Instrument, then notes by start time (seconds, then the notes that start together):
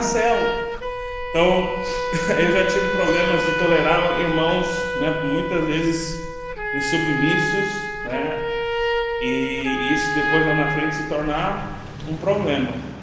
oboe
0.00 A#4
0.81 B4
6.56 G#4
8.11 A#4
9.64 G#4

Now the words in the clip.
célula. Então, eu já tive problemas de tolerar irmãos, né, muitas vezes insubmissos, né, e isso depois lá na frente se tornar um problema,